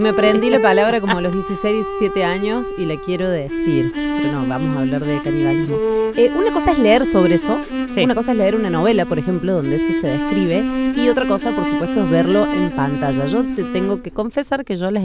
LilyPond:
\new Staff \with { instrumentName = "viola" } { \time 4/4 \tempo 4 = 137 g'4 a'4 g'2~ | g'1 | e'4 d'4 c'4. d'8 | e'4 a4 d'2 |
e'4 d'8 c'8 b2~ | b2 e'4 d'4 | c'4 d'8 c'8 d'4 c'4 | d'4 c'2 b4 | }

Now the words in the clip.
me aprendí la palabra como a los 16, 17 años y la quiero decir. Pero no, vamos a hablar de canibalismo. Eh, una cosa es leer sobre eso. Sí. Una cosa es leer una novela, por ejemplo, donde eso se describe. Y otra cosa, por supuesto, es verlo en pantalla. Yo te tengo que confesar que yo las